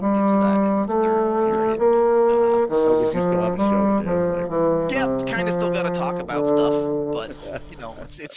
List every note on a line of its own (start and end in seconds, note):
0.00 0.87 G3
0.87 1.76 A3
1.78 2.68 A#3
2.68 3.13 D#3
3.13 3.57 F3
3.57 4.01 G3
4.05 4.49 F3
4.49 4.91 E3
4.91 5.34 C3
5.34 6.24 F3
6.29 7.19 D3